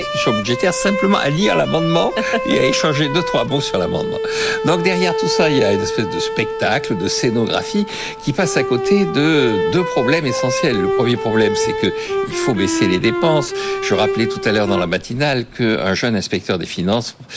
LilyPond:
\new Staff \with { instrumentName = "violin" } { \time 4/4 \tempo 4 = 129 d''4 c''2 b'8 d''8~ | d''8 c''2 b'4 a'8~ | a'1~ | a'1~ |
a'2 g'2 | a'4 b'4 c''4 g'4 | a'2 g'8 f'8 e'4 | f'4 g'2~ g'8 f'8 | }